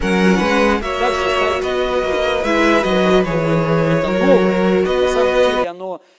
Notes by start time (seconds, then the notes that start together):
0.00 F#3 C#4 A#4 F#5
0.37 G#3 B4
0.81 A#3 F#4 C#5 E5
1.61 B3 B4 D#5
2.03 A#3
2.43 G#3 E4 E5
2.81 F#3 F#4 D#5
3.24 E3 G#4 C#5
4.04 F#3 F#4 A#4
4.84 B3 B4 D#5